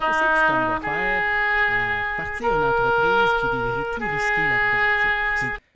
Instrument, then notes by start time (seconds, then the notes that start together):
oboe
0.00 D#4
0.82 G#4
2.42 A#4
4.00 G#4